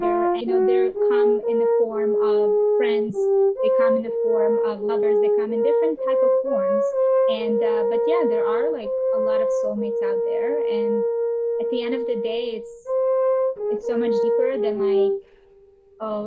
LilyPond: \new Staff \with { instrumentName = "horn" } { \time 4/4 \tempo 4 = 126 f'4 fis'4 gis'4 ais'4 | gis'2~ gis'8 g'4 c''8~ | c''8 ais'4. gis'4. ais'8~ | ais'8 c''4 cis''4 c''4 ais'8~ |
ais'2~ ais'8 c''4.~ | c''8 ais'2.~ ais'8~ | ais'2. c''4~ | c''8 gis'8 ais'4. gis'8 g'4 | }